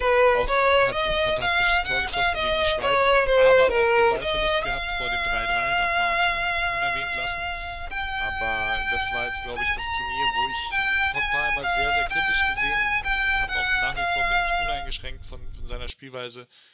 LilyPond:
\new Staff \with { instrumentName = "violin" } { \time 4/4 \tempo 4 = 129 b'4 cis''4 dis''4 f''4 | fis''8 f''8 dis''4 cis''4 c''4 | ais'4 dis''4 f''2~ | f''1~ |
f''4 g''2.~ | g''8 gis''8 ais''2 g''4 | gis''4 f''4 g''4 gis''4 | g''4 fis''4 f''2 | }